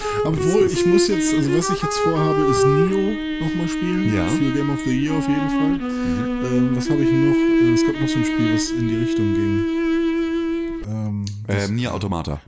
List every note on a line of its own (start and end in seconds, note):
0.00 0.36 G#4
0.36 0.72 F#4
0.74 1.09 F4
1.09 1.45 D#4
1.47 1.61 F4
1.61 1.79 G4
1.81 2.15 G#4
2.15 2.87 G4
2.89 5.06 D#4
5.07 5.79 C#4
5.79 6.85 B3
6.85 7.94 E4
7.94 8.65 D#4
8.65 10.82 E4